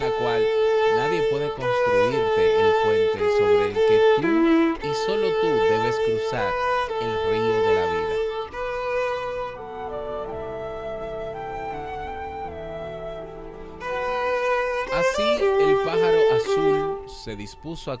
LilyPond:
\new Staff \with { instrumentName = "violin" } { \time 4/4 \tempo 4 = 113 a'2. b'4 | a'2 gis'4 a'4 | e'4 a'2. | b'4 a'2. |
b'2 a'2~ | a'1~ | a'2 b'2 | c''8 d''8 g'4 a'4 g'4 | }